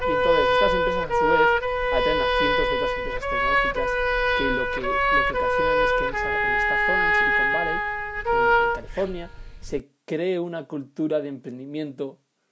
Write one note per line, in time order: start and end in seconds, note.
0.00 1.06 B4
1.09 1.61 A#4
1.61 3.20 B4
3.21 3.74 C#5
3.74 4.81 B4
4.82 5.33 C#5
5.33 6.12 B4
6.12 8.24 G#4
8.25 8.78 A#4